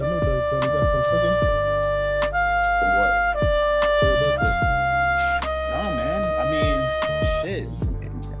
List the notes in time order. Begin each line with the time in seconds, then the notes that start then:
0.00 D5
2.32 F5
3.34 D5
4.37 F5
5.43 D#5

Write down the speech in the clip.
I know, Donnie, Donnie got some cooking. For what? For your birthday. No, man. I mean, shit.